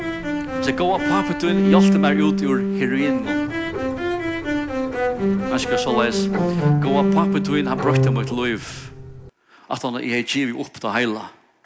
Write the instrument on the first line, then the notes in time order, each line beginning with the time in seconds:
double bass
0.00 E4
0.23 D4
0.46 C4
0.98 D4
1.44 G3
3.00 C4
3.26 D4
3.50 E4
3.75 C4
3.97 F4
4.19 E4
4.44 D4
4.68 C4
4.93 B3
5.17 G3
5.39 C4
5.64 B3
5.86 A3
6.10 G3
6.37 F3
6.59 D3
6.83 G3
7.82 C3